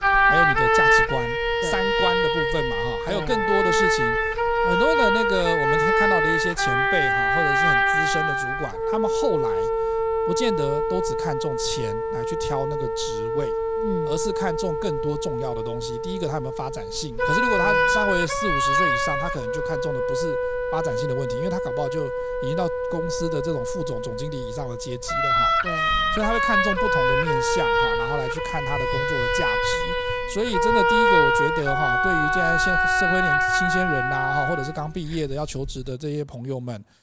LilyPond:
\new Staff \with { instrumentName = "oboe" } { \time 4/4 \tempo 4 = 55 g'8 a'8 ais'2 a'4 | ais'4 a'4 g'2 | a'1~ | a'2.~ a'8. b'16~ |
b'8. cis''4 b'2~ b'16~ | b'2. e''8 dis''8 | cis''8 b'8 ais'4 b'2 | ais'4 fis'2. | }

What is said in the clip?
还有你的价值观、三观的部分嘛，哈，还有更多的事情。很多的那个我们看到的一些前辈哈，或者是很资深的主管，他们后来不见得都只看重钱来去挑那个职位。嗯，而是看重更多重要的东西。第一个，他有没有发展性？可是如果他稍微四五十岁以上，他可能就看重的不是发展性的问题，因为他搞不好就已经到公司的这种副总、总经理以上的阶级了哈。对，所以他会看重不同的面向哈，然后来去看他的工作的价值。所以真的，第一个我觉得哈，对于现在现社会点新鲜人呐哈，或者是刚毕业的要求职的这些朋友们，